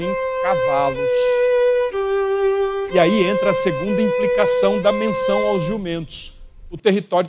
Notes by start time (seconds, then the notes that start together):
0.00 C5
0.95 B4
1.91 G4
2.90 C5
3.86 B4
4.82 C5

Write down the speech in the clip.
em cavalos. E aí entra a segunda implicação da menção aos jumentos: o território